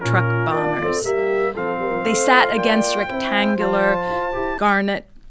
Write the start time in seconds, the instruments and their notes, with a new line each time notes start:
0.00 tuba A#2, trombone C#4, horn F4, trumpet A#4
0.50 tuba A#3, trombone D4, trumpet D5
0.80 tuba A3, trombone C4
1.03 tuba G3, trombone A#3, horn G4, trumpet E5
1.52 tuba F3, trombone C4, horn A4, trumpet F5
1.79 tuba G3, horn A#4
1.90 tuba F3
2.03 tuba A3, horn C5
2.32 trombone F4
2.53 tuba A#3, horn D5, trumpet G5
3.06 tuba C4, trombone E4, horn C5
3.57 tuba F3, trombone F4, trumpet A5
4.09 tuba F4
4.32 tuba E4, trombone G4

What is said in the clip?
truck bombers. They sat against rectangular, garnet